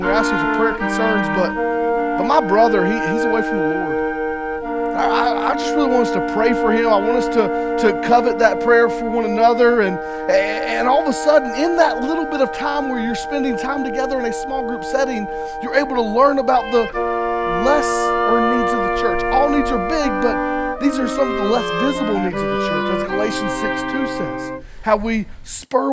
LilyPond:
<<
  \new Staff \with { instrumentName = "flute" } { \time 4/4 \tempo 4 = 78 ais'2 f''4 g''4~ | g''2 f''2~ | f''1~ | f''8. g''2.~ g''16~ |
g''1~ | g''2 f''2~ | f''2 g''4 dis''4 | d''8 dis''16 f''16 d''4 c''2 | }
  \new Staff \with { instrumentName = "oboe" } { \time 4/4 f'4 g'4 ais'2~ | ais'1~ | ais'1~ | ais'1~ |
ais'1~ | ais'4. c''8 d''2~ | d''2.~ d''8 c''8~ | c''4 b'4 g'2 | }
  \new Staff \with { instrumentName = "clarinet" } { \time 4/4 d'4 dis'4. d'8 dis'4~ | dis'2 d'2~ | d'1~ | d'8. dis'2.~ dis'16~ |
dis'1~ | dis'2 f'2~ | f'2 d'4 dis'8 g'8 | gis'8 d'8 g'8 f'8 dis'2 | }
  \new Staff \with { instrumentName = "bassoon" } { \time 4/4 ais8 a8 g4 ais4 dis4~ | dis2 ais2~ | ais1~ | ais8. dis'2.~ dis'16~ |
dis'4 dis2.~ | dis2 ais2~ | ais2 b4 c'4 | f4 g4 c2 | }
>>